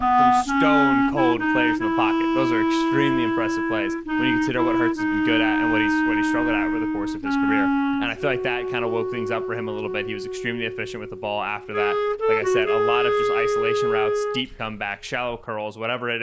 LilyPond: \new Staff \with { instrumentName = "clarinet" } { \time 4/4 \tempo 4 = 133 b4 cis'4. e'8 dis'4 | e'1~ | e'4 dis'4 e'4 dis'4~ | dis'1 |
cis'2 fis'2~ | fis'1~ | fis'2 gis'4 a'8 fis'8 | gis'1 | }